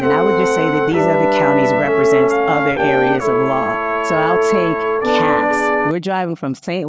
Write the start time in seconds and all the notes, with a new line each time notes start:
0.00 A3 C4 A4 F#5
0.91 G3 D4 B4 E5
1.84 A3 C#4 A4
2.30 F5
2.75 A#3 D4 G4 G5
3.19 A3 E4 A4 C#5
5.00 B3 D4 D5
5.47 G#4